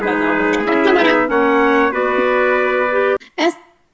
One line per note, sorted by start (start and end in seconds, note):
0.00 0.65 G#3
0.00 0.64 D#4
0.00 1.26 G#4
0.00 0.64 B4
0.64 0.97 C#4
0.64 0.95 E4
0.64 1.29 E5
0.95 1.28 B3
0.95 1.27 D#4
1.27 1.91 A#3
1.27 1.90 C#4
1.27 1.92 C#5
1.27 1.93 F#5
1.91 3.17 B3
1.91 2.85 F#4
1.91 3.17 B4
1.91 3.17 D5
2.91 3.17 G4